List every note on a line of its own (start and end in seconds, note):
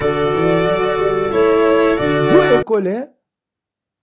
0.00 0.33 D3
0.00 1.30 F#4
0.00 2.63 A4
0.00 1.31 D5
0.34 0.65 E3
0.65 0.98 F#3
0.98 1.31 G3
1.30 1.99 A3
1.30 1.96 E4
1.30 1.97 C#5
1.97 2.63 D3
1.97 2.62 F#4
1.97 2.63 D5